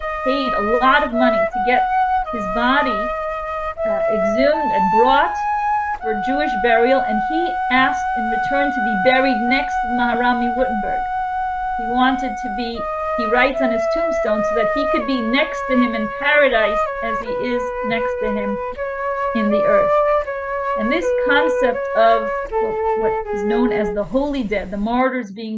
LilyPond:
\new Staff \with { instrumentName = "flute" } { \time 4/4 \tempo 4 = 80 dis''4. e''8 fis''4 dis''4~ | dis''4 e''4 a''4 gis''4 | fis''1~ | fis''1~ |
fis''4 dis''4 e''4 dis''4 | cis''2 dis''8 cis''8 b'4~ | b'4 cis''4 d''4 cis''4 | b'4 cis''4 a'4 gis'4 | }